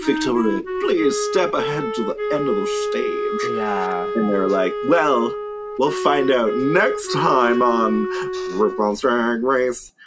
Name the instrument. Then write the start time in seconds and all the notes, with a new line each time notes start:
clarinet
0.00 D#4
0.31 E4
0.63 F#4
0.93 G#4
1.53 A4
2.15 G#4
5.82 F#4
6.41 G#4
7.03 F#4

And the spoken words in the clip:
Victoria, please step ahead to the end of the stage. Yeah. And they were like, well, we'll find out next time on RuPaul's Drag Race.